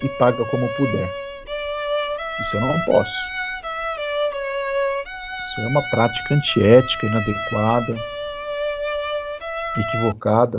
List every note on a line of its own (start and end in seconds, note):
0.00 1.45 C#5
1.46 2.17 D5
2.17 2.89 E5
2.90 3.62 F#5
3.62 3.97 E5
3.97 4.32 D5
4.32 5.05 C#5
5.05 6.47 F#5
6.47 7.92 E5
7.95 9.40 D5
9.40 10.12 E5